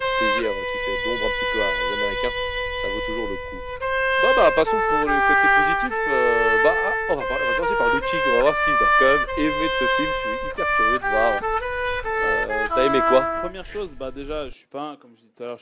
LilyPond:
\new Staff \with { instrumentName = "oboe" } { \time 4/4 \tempo 4 = 142 c''4 b'2.~ | b'1~ | b'4 c''2 a'4 | g'2 a'2~ |
a'4 c''4 ais'4 c''4 | d''2 c''2~ | c''4 d''4 g'4 a'8 b'8~ | b'8 a'4 gis'8 e'2 | }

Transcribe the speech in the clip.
plaisir, qui fait de l'ombre un petit peu à- aux Américains, ça vaut toujours le coup. Bah, bah, passons pour le côté positif. euh, bah, ah, on, va, on va commencer par Lucci, on va voir ce qu'il a quand même aimé de ce film. Je suis hyper curieux de voir. Euh, T'as aimé quoi? Première chose, bah déjà, je suis pas, un- comme je disais tout à l'heure, je